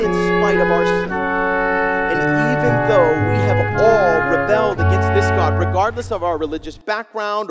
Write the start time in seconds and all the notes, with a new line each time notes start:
0.00 F3 G#4 C#5
0.55 B4
1.07 F#3 C#4 F#4 A4
2.12 D3 D4
2.65 B2 G#4
3.17 G#2 B3
3.69 C#3 G#3 F4
4.22 C#4
4.47 B3
4.75 F#2 A3 C#4 F#4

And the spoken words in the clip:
in spite of our sin, and even though we have all rebelled against this God, regardless of our religious background